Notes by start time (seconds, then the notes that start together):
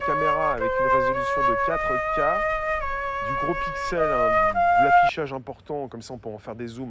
0.00 C#5
0.59 C5
1.13 C#5
1.70 D#5
2.80 C#5
3.96 D#5
4.53 F5